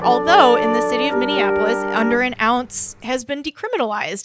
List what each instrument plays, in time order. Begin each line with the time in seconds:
0.00 tuba F#3, trombone D4, horn A4, trumpet D5
1.10 tuba G3, horn G4, trumpet A#4